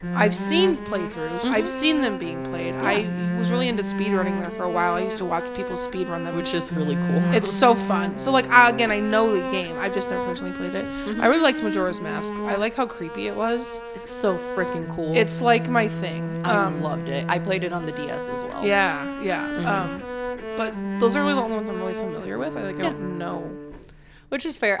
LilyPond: \new Staff \with { instrumentName = "cello" } { \time 4/4 \tempo 4 = 81 f8 g8 gis8 ais8 c'4 c4 | f4 g4 a4 b4 | c'4 f4 g4 c4 | c'4 b4 cis'4 dis'4 |
gis4 ais2 b4 | e1 | b4 cis'4 d'8 cis'8 b8 a8 | g4 a4 d2 | }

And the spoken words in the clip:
I've seen playthroughs. Mm-hmm. I've seen them being played. I was really into speedrunning there for a while. I used to watch people speedrun them. Which is really cool. it's so fun. So like I, again, I know the game. I've just never personally played it. Mm-hmm. I really liked Majora's Mask. I like how creepy it was. It's so freaking cool. It's like my thing. I Um, loved it. I played it on the DS as well. yeah, yeah. Mm-hmm. Um, but those are really the only ones I'm really familiar with. I like I don't know. Which is fair.